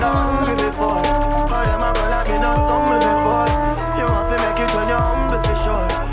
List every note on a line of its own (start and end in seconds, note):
0.00 0.74 C#4
0.74 1.50 D4
1.51 2.26 E4
2.27 3.79 D4
3.79 6.07 E4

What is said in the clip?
not hungry before. Oh them a go like me not stumble before. You want fi make it when you're humble for sure.